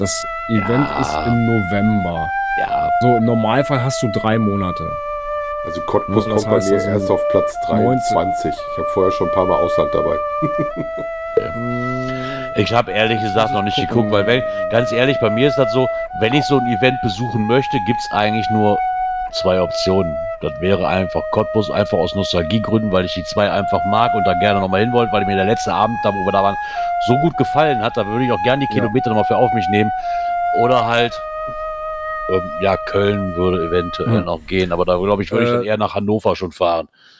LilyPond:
\new Staff \with { instrumentName = "flute" } { \time 4/4 \tempo 4 = 56 e''4 f''4 g''8 f''8 e''4 | d''2 e''8 d''8 f''4 | d''2 e''2 | fis''4 dis''4 e''4 fis''4 |
gis''4 fis''4 e''4 dis''4~ | dis''2 f''4 fis''4 | gis''4 f''8 fis''8 gis''4 fis''4 | f''4 dis''2. | }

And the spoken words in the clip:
Das Event Ja. ist im November. Ja, So, im Normalfall hast du drei Monate. Also Cottbus Ja, kommt bei mir also erst auf Platz 23. Ich habe vorher schon ein paar Mal Ausland dabei. ich habe ehrlich gesagt noch nicht gucken. geguckt, weil wenn, ganz ehrlich, bei mir ist das so, wenn ich so ein Event besuchen möchte, gibt es eigentlich nur zwei Optionen. Das wäre einfach Cottbus, einfach aus Nostalgiegründen, weil ich die zwei einfach mag und da gerne nochmal hin wollte, weil mir der letzte Abend, da wo wir da waren, so gut gefallen hat. Da würde ich auch gerne die Ja. Kilometer nochmal für auf mich nehmen. Oder halt ähm, ja, Köln würde eventuell Hm. noch gehen, aber da glaube ich, würde ich Äh, dann eher nach Hannover schon fahren.